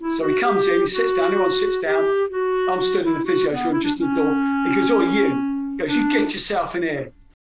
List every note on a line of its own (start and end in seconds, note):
0.00 0.20 E4
0.20 0.42 F#4
0.42 0.89 G4
0.91 1.84 F#4
1.84 2.29 G4
2.29 2.99 F#4
3.02 3.24 E4
3.24 3.47 F#4
3.50 3.71 B3
3.71 3.82 E4
3.82 3.94 D4
3.97 5.84 C#4
5.84 6.31 D4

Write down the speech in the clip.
So he comes in, he sits down, everyone sits down. I'm stood in the physio's room, just in the door. He goes, Oh, you. He goes, You get yourself in here.